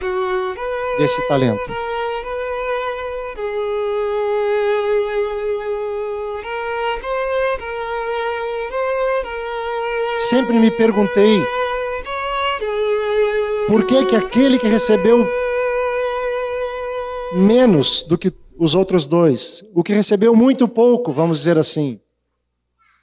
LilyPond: \new Staff \with { instrumentName = "violin" } { \time 4/4 \tempo 4 = 107 fis'4 b'2 ais'4 | b'2 gis'2~ | gis'2.~ gis'8 ais'8~ | ais'8 c''4 ais'2 c''8~ |
c''8 ais'2. b'8~ | b'4. cis''4 gis'4.~ | gis'8 fis'4 b'2~ b'8~ | b'1 | }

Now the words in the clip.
desse talento. sempre me perguntei por que, que aquele que recebeu menos do que os outros dois, o que recebeu muito pouco, vamos dizer assim,